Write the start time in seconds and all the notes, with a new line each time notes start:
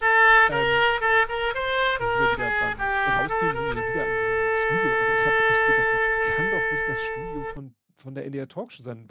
0.01 A4
0.50 A#4
1.00 A4
1.28 A#4
1.54 C5
1.99 A#4
2.37 G#4
2.78 G4
3.28 A4
3.54 A#4
3.74 A4